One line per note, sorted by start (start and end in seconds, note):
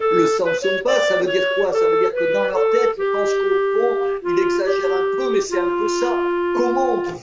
0.00 0.42 A4
0.43 0.62 B4
0.62 0.83 C#5
0.85 1.25 D5
1.25 1.67 C#5
1.71 2.12 A4
2.12 2.53 B4
2.53 2.95 A4
2.97 4.22 G4
4.22 4.63 F4
4.63 5.48 G4
5.49 7.17 F4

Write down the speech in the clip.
le sanctionne pas, ça veut dire quoi? Ça veut dire que dans leur tête, ils pensent qu'au fond, il exagère un peu, mais c'est un peu ça. Comment on peut